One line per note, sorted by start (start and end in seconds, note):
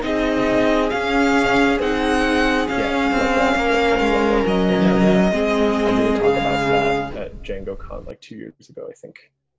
0.00 0.91 C4
0.00 0.88 D#4
0.00 3.57 G#4
0.00 0.89 D#5
0.89 1.79 C#4
0.89 1.81 C#4
0.89 1.78 F5
1.79 2.67 C4
1.79 2.68 D#4
1.79 2.68 F#5
2.68 5.31 C#4
2.68 3.11 C#4
2.68 4.44 F5
3.11 3.55 C4
3.55 3.99 A#3
3.55 5.33 A#4
3.99 4.43 G#3
4.46 5.31 F#3
4.46 6.22 D#5
5.31 6.20 G#3
5.31 6.20 C4
5.31 7.10 G#4
6.21 7.10 C#3
6.21 7.10 G#3
6.21 7.11 F5